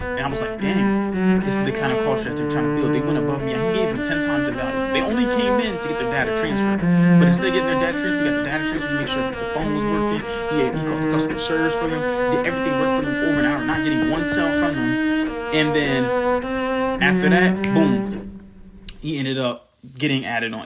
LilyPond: \new Staff \with { instrumentName = "cello" } { \time 4/4 \tempo 4 = 106 b8 a8 g4 fis8 g8 a4 | d2 a4 d'4 | c'4 b4 ais4 a8 g8 | f4 c'4 d'4 dis'8 d'8 |
c'8 ais8 gis4 ais4 dis4 | ais4 b4 c'4 d'4 | dis'4 d'4 dis'4 ais4 | b4 c'4 fis4 g4 | }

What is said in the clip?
And I was like, dang, this is the kind of culture that they're trying to build. They went above and beyond. He gave them 10 times the value. They only came in to get their data transferred. But instead of getting their data transferred, he got the data transfer. He made sure that the phone was working. He, he called the customer service for them, did everything work for them over an hour, not getting one sell from them. And then after that, boom, he ended up getting added on.